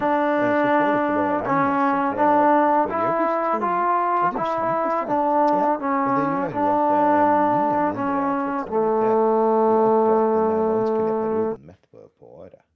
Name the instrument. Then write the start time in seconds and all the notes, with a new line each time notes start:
trombone
0.00 D4
1.45 C#4
2.16 D4
2.89 E4
3.60 F4
4.37 E4
5.07 D4
5.79 C#4
6.51 D4
7.94 C#4
8.67 A3